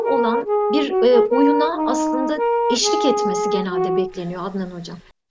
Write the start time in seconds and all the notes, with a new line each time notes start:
0.00 A#4
0.43 G#4
0.86 F#4
1.09 G#4
1.27 A#4
1.71 D#4
2.35 A#4
2.79 G#4
3.68 F#4